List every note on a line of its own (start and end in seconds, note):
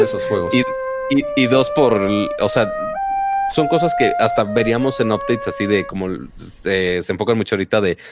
0.00 1.18 C5
1.19 2.37 D5
2.37 2.94 D#5
2.94 3.53 G5
3.55 4.43 F5
4.43 4.73 D#5
4.76 5.94 C#5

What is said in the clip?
Esos juegos. Y, dos, por, o sea, son cosas que hasta veríamos en updates así de como se enfocan mucho ahorita de